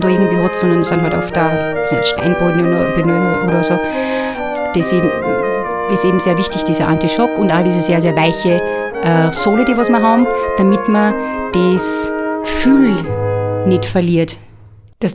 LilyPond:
<<
  \new Staff \with { instrumentName = "trumpet" } { \time 4/4 \tempo 4 = 138 dis''2 f''4 g''4 | f''4 g''4 dis''4 f''4 | g''4 gis''4 g''8 f''8 dis''4 | f''8 dis''8 d''2 g''4~ |
g''2~ g''8 ais''4 gis''8~ | gis''8 fis''4 f''4 dis''4 f''8 | dis''8 cis''4 c''4 ais'4.~ | ais'8 gis'8 ais'4 gis'2 | }
  \new Staff \with { instrumentName = "horn" } { \time 4/4 c''2~ c''8 d''8 dis''4 | d''2 c''4 ais'4~ | ais'4 c''4 d''4 c''4~ | c''4 ais'2.~ |
ais'2.~ ais'8 c''8~ | c''8 ais'4 gis'8 ais'8 c''4.~ | c''4 ais'4 gis'2~ | gis'4 g'4 dis'2 | }
  \new Staff \with { instrumentName = "trombone" } { \time 4/4 dis'4 gis'2 ais'4~ | ais'4 g'2 f'4 | dis'2 d'4 g'4 | f'2. dis'4~ |
dis'1~ | dis'8 cis'8 dis'8 f'8 g'8 gis'8 fis'8 f'8~ | f'4. dis'4 f'8 dis'4~ | dis'4. cis'8 b2 | }
  \new Staff \with { instrumentName = "tuba" } { \time 4/4 gis4. g8 f4 dis4 | ais4 b4 c'4 d'4 | dis'4 c'4 b4 c'8 ais8 | a4 ais2 dis'4~ |
dis'2~ dis'8 g4 gis8~ | gis8 ais8 c'8 cis'4 gis4 a8~ | a8 ais4 c'4 cis'8 dis'4~ | dis'4 dis4 gis,2 | }
>>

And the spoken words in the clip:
da irgendwie hat, sondern es sind halt oft da, was nicht, Steinboden oder, oder so. Das ist eben sehr wichtig, dieser Anti-Schock und auch diese sehr, sehr weiche äh, Sohle, die was wir haben, damit man das Gefühl nicht verliert. Dass